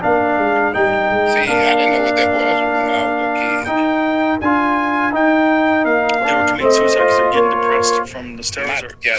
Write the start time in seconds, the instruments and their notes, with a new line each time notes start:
0.00 tuba A#3, trombone D4, horn A#4, trumpet F5
0.37 tuba G#3
0.73 tuba G3, trombone D#4, trumpet G5
1.09 tuba G#3
1.46 tuba A#3, trombone D4, trumpet F5
3.64 trombone D#4, tuba D#4, trumpet G5
4.40 tuba D4, trombone F4, trumpet G#5
5.11 trombone D#4, tuba D#4, trumpet G5
5.84 tuba A#3, trumpet F5
6.22 trombone D4
6.58 tuba A3, trombone C4, horn C5, trumpet D#5
6.98 trombone F4
7.32 tuba A#3, horn A#4, trumpet C#5